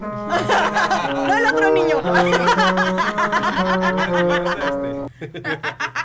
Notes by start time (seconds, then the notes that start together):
0.00 G#3
1.01 C#3
1.50 D#3
2.02 F3
2.54 F#3
3.01 G#3
3.56 F#3
4.07 F3
4.55 C#3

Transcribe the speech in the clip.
no el otro niño. Este,